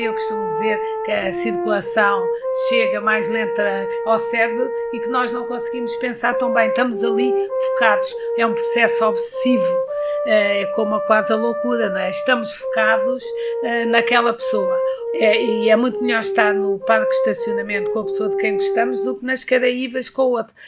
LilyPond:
\new Staff \with { instrumentName = "horn" } { \time 4/4 \tempo 4 = 100 a'2 f'4 ais'4 | c''4 ais'2.~ | ais'2~ ais'8 c''4 g'8~ | g'8 c''4 ais'2 c''8~ |
c''8 d''2.~ d''8~ | d''4 c''4 ais'2 | c''4 ais'4. gis'8 g'4 | c''4 ais'8 gis'8 g'2 | }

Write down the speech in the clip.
Eu costumo dizer que a circulação chega mais lenta ao cérebro e que nós não conseguimos pensar tão bem, estamos ali focados. É um processo obsessivo é como quase a loucura, não é? Estamos focados eh, naquela pessoa. É, e é muito melhor estar no parque de estacionamento com a pessoa de quem gostamos do que nas Caraíbas com o outro.